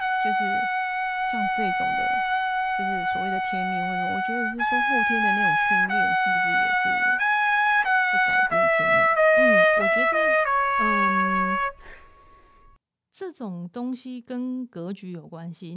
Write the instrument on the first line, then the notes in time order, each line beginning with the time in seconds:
trumpet
0.00 F#5
4.58 G#5
5.89 F#5
7.19 G#5
7.84 F#5
8.50 E5
9.15 D#5
9.80 E5
10.13 D#5
10.45 C#5